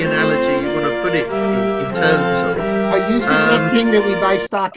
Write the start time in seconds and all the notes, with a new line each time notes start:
0.00 A3 C4 F4 C5
0.63 A#3 D5
1.28 G3 G4 E5
1.90 F3 C4 A4 F5
2.55 G3 G4 A#4 E5
3.18 A3 F4 C5 F5
3.84 A#3 A#4 D5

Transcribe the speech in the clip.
analogy you want to put it in in terms of. Are you suggesting um, that we buy stock